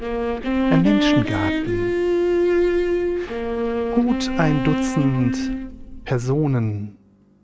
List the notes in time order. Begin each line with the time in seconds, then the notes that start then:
0.00 A#3
0.43 C4
0.84 D4
1.24 D#4
1.65 F4
3.29 A#3
4.07 C4